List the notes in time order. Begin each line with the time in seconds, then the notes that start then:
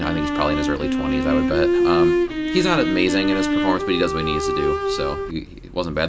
0.00 D4
0.80 C4
1.51 F4
2.30 D#4
3.06 D4
3.77 G4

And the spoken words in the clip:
I think he's probably in his early twenties. I would bet. Um, he's not amazing in his performance, but he does what he needs to do. So he, he wasn't bad.